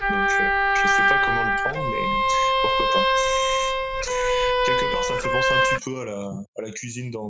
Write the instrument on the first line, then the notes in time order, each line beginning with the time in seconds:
oboe
0.00 G4
1.74 C5
4.06 B4
5.22 C5